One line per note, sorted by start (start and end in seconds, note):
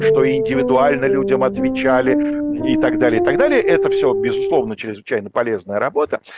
0.00 0.52 A3
0.52 1.03 B3
1.03 1.55 G3
1.56 2.06 C4
2.06 2.58 D4
2.60 3.11 D#4
3.15 3.62 F4
3.62 4.66 G4